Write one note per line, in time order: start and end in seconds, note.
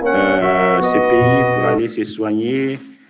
0.00 0.40 A#3
0.00 0.41 C#4
0.00 0.42 C#5
0.00 0.41 F#5
0.41 0.79 F#3
0.41 1.79 F#4
0.41 0.82 A#4
0.41 0.81 E5
0.79 1.19 B3
0.79 1.62 B4
0.79 1.79 D#5
1.20 1.79 B2
1.62 1.79 A4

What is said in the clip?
ces pays pour aller se soigner, euh,